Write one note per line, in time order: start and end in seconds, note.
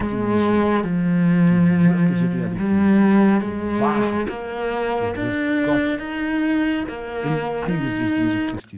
0.00 0.83 G#3
0.83 2.55 F3
2.58 3.41 G3
3.41 4.26 G#3
4.29 5.14 A#3
5.15 5.98 D4
5.98 6.84 D#4
6.88 7.68 A#3
7.68 8.54 D#4